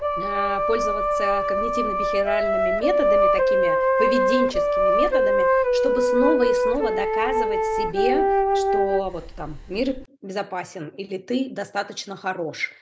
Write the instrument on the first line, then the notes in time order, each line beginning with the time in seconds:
flute
0.00 D5
2.24 E5
2.81 D5
3.37 C5
4.53 D5
5.10 C5
5.63 B4
6.79 A4
7.92 G4